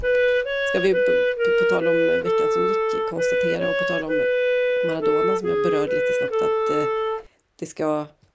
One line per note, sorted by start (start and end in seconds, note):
0.02 0.45 B4
0.45 0.90 C#5
0.91 1.36 B4
1.36 1.80 A#4
1.80 2.23 B4
2.23 3.14 A4
3.15 3.59 B4
3.59 4.04 C#5
4.07 4.97 B4
4.99 5.41 A4
5.41 5.85 G#4
5.85 6.30 B4
6.30 7.20 A4